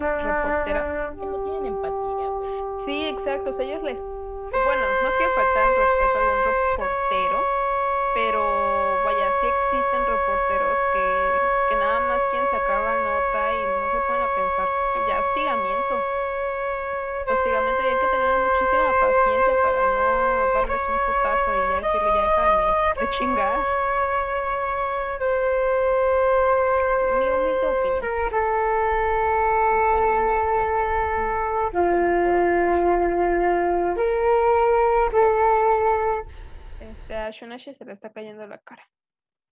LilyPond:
\new Staff \with { instrumentName = "flute" } { \time 4/4 \tempo 4 = 53 d'4 g'2. | c''2 cis''2~ | cis''1~ | cis''2.~ cis''16 c''8.~ |
c''2~ c''16 cis''4 dis''8.~ | dis''16 cis''2 c''4.~ c''16~ | c''8. ais'16 a'2. | f'2 ais'4 a'4 | }